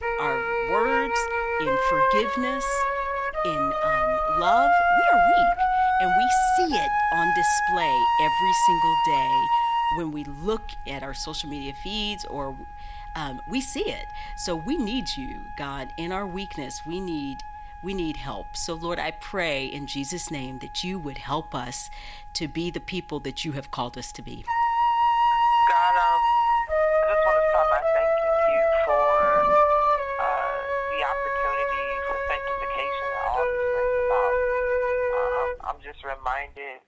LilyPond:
\new Staff \with { instrumentName = "flute" } { \time 4/4 \tempo 4 = 54 ais'4. c''8 cis''4 dis''4 | f''4 fis''4 gis''4 ais''4~ | ais''4 gis''2.~ | gis''1~ |
gis''1~ | gis''2 ais''2 | dis''4 e''4 d''4 cis''4~ | cis''2 b'2 | }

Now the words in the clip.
our words, in forgiveness, in um, love, we are weak. And we see it on display every single day when we look at our social media feeds or um, we see it. So we need you, God, in our weakness. We need we need help. So, Lord, I pray in Jesus' name that you would help us to be the people that you have called us to be. God, um, I just want to start by thanking you for uh, the opportunity for sanctification that all this brings about. Um, I'm just reminded